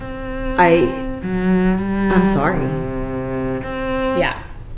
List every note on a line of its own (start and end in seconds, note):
0.00 1.21 C4
1.23 1.78 F#3
1.78 2.39 G3
2.40 3.62 C3
3.63 4.23 C4